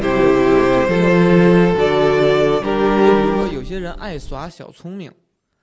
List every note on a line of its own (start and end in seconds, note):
0.00 0.87 C3
0.00 0.88 E4
0.00 0.88 G4
0.00 1.75 C5
0.87 1.74 F3
0.87 1.75 F4
0.87 2.62 A4
1.75 2.61 D3
1.75 2.62 F#4
1.75 2.64 D5
2.61 3.48 G3
2.61 3.49 D4
2.61 3.50 G4
2.61 3.51 A#4